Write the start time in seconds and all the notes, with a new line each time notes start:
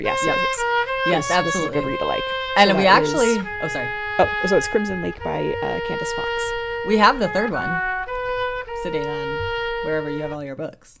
0.03 C5
0.57 A#4
0.85 C5
1.13 C#5
1.72 C5
2.86 A#4
3.43 G#4
5.19 A#4
7.21 G#4
7.53 F#4
8.06 B4
8.66 A#4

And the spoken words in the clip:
Yes, yep. yes, yes. Yes, absolutely. This is a good read alike. And so we actually. Is, oh, sorry. Oh, so it's Crimson Lake by uh, Candice Fox. We have the third one sitting on wherever you have all your books.